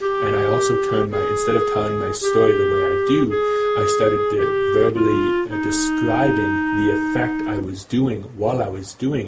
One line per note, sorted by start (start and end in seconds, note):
0.00 1.09 G4
1.09 2.18 G#4
2.21 3.28 G4
3.28 4.36 G#4
4.36 4.91 G4
4.93 5.47 F4
5.48 7.64 D#4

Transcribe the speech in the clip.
And I also turned my instead of telling my story the way I do, I started to verbally uh, describing the effect I was doing while I was doing